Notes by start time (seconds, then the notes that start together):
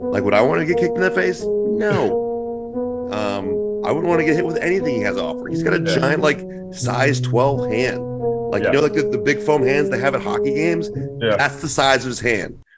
0.00 B3
0.70 A#3
1.39 G#3
2.06 A#3
2.73 B3
3.42 G#3
4.10 A#3
4.79 B3
5.48 E3
6.16 F#3
6.81 B2
7.54 B3
8.19 A#3
8.87 G#3
9.57 G3
10.23 G#3
10.95 C#3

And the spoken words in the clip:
Like, would I want to get kicked in the face? No. um, I wouldn't want to get hit with anything he has to offer. He's got a Yeah. giant, like size 12 hand. Like, Yeah. you know, like the, the big foam hands they have at hockey games. Yeah. That's the size of his hand.